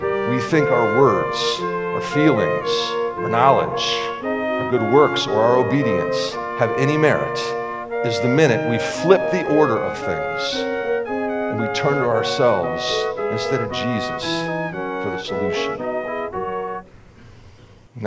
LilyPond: <<
  \new Staff \with { instrumentName = "trumpet" } { \time 4/4 \tempo 4 = 114 d''4 f''4 d''4 c''4 | f''8 dis''8 cis''4 c''4 cis''4 | dis''4 f''4 dis''2 | d''2. f''4 |
g''4 gis''4. fis''8 f''4 | fis''4 gis''8 fis''8 f''4 fis''4 | dis''4 e''4 dis''4 gis''4 | fis''4 e''4 dis''4 cis''4 | }
  \new Staff \with { instrumentName = "horn" } { \time 4/4 ais'4 c''4. ais'8 a'4 | c''4 ais'4 a'4 ais'4 | gis'8 fis'8 f'4 ais'4 c''4 | ais'2. d''4 |
dis''2 c''4 cis''4~ | cis''4 dis''4 cis''2 | b'1 | ais'4 gis'4 fis'8 gis'8 ais'4 | }
  \new Staff \with { instrumentName = "trombone" } { \time 4/4 g'4 f'2.~ | f'1 | dis'4 cis'2 c'4 | f'2. ais'4~ |
ais'4 dis'4 gis'2 | ais'4 gis'2 fis'4~ | fis'4 gis'4 fis'4 e'8 dis'8 | cis'4 b8 cis'8 dis'8 e'8 fis'4 | }
  \new Staff \with { instrumentName = "tuba" } { \time 4/4 g4 a4 ais4 f4 | a4 ais4 f4 ais4 | c'4 cis'4 g4 a4 | ais1 |
dis'8 cis'8 c'8 ais8 gis4 cis'4 | c'8 ais8 c'4 cis'8 b8 ais4 | b8 a8 gis8 ais8 b4 e4 | fis4 gis8 ais8 b4 fis4 | }
>>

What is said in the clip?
we think our words, our feelings, our knowledge, our good works, or our obedience have any merit, is the minute we flip the order of things and we turn to ourselves instead of Jesus for the solution. And